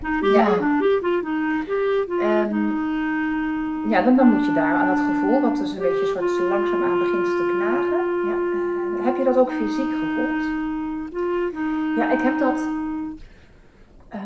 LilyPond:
\new Staff \with { instrumentName = "clarinet" } { \time 4/4 \tempo 4 = 146 dis'8 g'8 gis'8 d'8 g'8 f'8 dis'4 | g'4 f'4 dis'2~ | dis'2 d'2~ | d'2 g'4 f'4~ |
f'1~ | f'2. dis'4~ | dis'2. f'4 | dis'1 | }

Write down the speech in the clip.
Ja. Ja. Ehm, ja, dan, dan moet je daar aan dat gevoel, wat dus een beetje een soort langzaamaan begint te knagen. Ja. Eh, heb je dat ook fysiek gevoeld? Ja, ik heb dat eh,